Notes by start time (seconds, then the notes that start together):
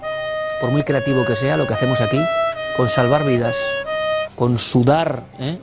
0.01 D#5
0.86 C#5
1.72 D#5
2.15 E5
2.54 D#5
3.42 C#5
3.85 D#5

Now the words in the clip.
Por muy creativo que sea lo que hacemos aquí, con salvar vidas, con sudar ¿eh?